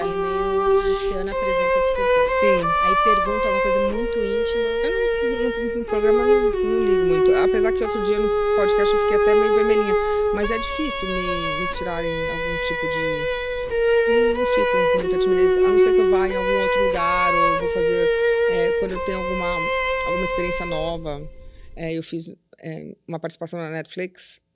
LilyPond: \new Staff \with { instrumentName = "viola" } { \time 4/4 \tempo 4 = 92 g'2 c''4 b'8 c''8 | d''4 c''4 ais'2~ | ais'4 gis'4 fis'2 | gis'1 |
cis''2 b'2~ | b'4 ais'4 b'4 fis'4~ | fis'4 b'4 cis''4 ais'4~ | ais'4 c''2. | }